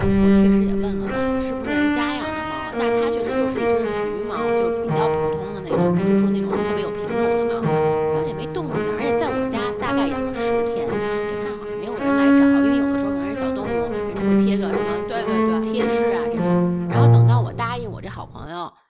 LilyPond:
\new Staff \with { instrumentName = "double bass" } { \time 4/4 \tempo 4 = 110 g2 c'4 d'4 | dis'4 ais4 c'8 ais8 gis4 | ais4 dis4. f8 g4 | gis4 ais4 dis2 |
gis8 ais8 c'8 gis8 cis'8 c'8 ais4 | gis2 cis'2~ | cis'8 c'8 ais8 gis8 g4 gis4 | a4 ais4 f4 ais,4 | }